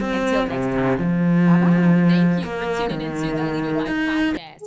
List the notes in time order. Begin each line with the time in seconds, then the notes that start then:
0.00 C4
0.49 C3
0.98 F3
2.43 A#3
2.90 D#3
3.86 D#4